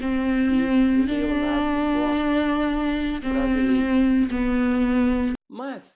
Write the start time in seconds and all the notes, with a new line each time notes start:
0.00 C4
1.07 D4
3.22 C4
4.30 B3